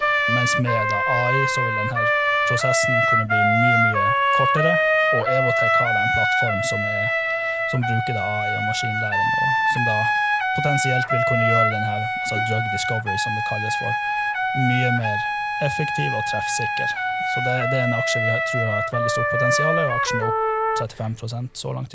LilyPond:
\new Staff \with { instrumentName = "trumpet" } { \time 4/4 \tempo 4 = 92 d''4 c''2 d''4 | e''4 f''4 cis''4 dis''4 | e''4 fis''4 e''2 | fis''2 a''4 gis''4 |
fis''4 e''4 fis''2 | gis''2 fis''4 gis''4~ | gis''2 fis''4 e''4~ | e''4 d''4. cis''16 b'16 a'4 | }